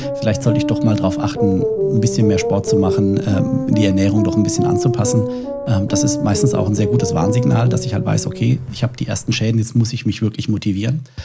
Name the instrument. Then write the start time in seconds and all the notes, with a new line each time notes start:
tuba
0.00 C#4
0.44 D4
1.35 A#3
1.58 A3
1.76 G3
2.20 A3
2.40 A#3
2.65 A3
2.84 G3
3.28 C4
3.72 D4
4.15 E4
4.56 F4
5.02 B3
5.43 C#4
5.90 D4
6.31 G#3
6.54 F#3
6.76 G#3
6.98 A#3
7.19 B3
7.64 F#3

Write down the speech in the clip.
Vielleicht sollte ich doch mal darauf achten, ein bisschen mehr Sport zu machen, ähm, die Ernährung doch ein bisschen anzupassen. Ähm, das ist meistens auch ein sehr gutes Warnsignal, dass ich halt weiß, okay, ich habe die ersten Schäden, jetzt muss ich mich wirklich motivieren.